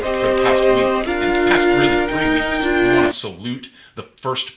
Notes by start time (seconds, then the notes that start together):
0.00 C4 G4 C5 D#5
1.05 D4 F4 A#4 F5
2.07 D#4 G5
2.61 D4 F4